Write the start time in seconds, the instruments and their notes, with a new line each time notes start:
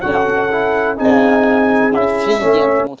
0.00 tuba C#4, trombone F#4, horn A4, trumpet F#5
0.51 trombone E4
0.96 tuba C4, trombone D#4, horn G#4, trumpet G#5
1.93 tuba C#4, trombone E4, trumpet E5
2.40 tuba A3, trombone C#4, horn C#5